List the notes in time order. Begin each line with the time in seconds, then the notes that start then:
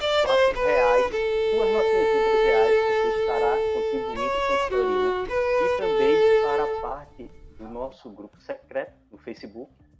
0.00 D5
0.25 C5
0.55 B4
1.11 A4
4.15 C#5
4.70 F#4
5.29 B4
5.81 A4